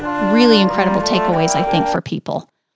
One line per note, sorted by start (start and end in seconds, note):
0.00 0.65 D4
0.00 1.33 F4
0.00 1.96 D5
0.00 0.67 A5
0.67 0.99 A#5
0.73 1.00 G3
1.00 1.33 A3
1.00 1.32 A5
1.32 1.96 A#3
1.32 1.66 E4
1.32 1.96 G5
1.68 1.96 D4